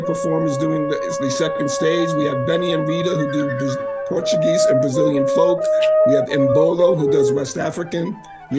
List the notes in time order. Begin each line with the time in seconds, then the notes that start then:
0.00 C#5
4.19 D#5
4.92 C5
5.12 C#5
5.58 D#5
6.27 C#5
6.76 C5
6.98 G#4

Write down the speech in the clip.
performers doing the, the second stage. We have Benny and Rita who do Portuguese and Brazilian folk. We have Mbolo who does West African. We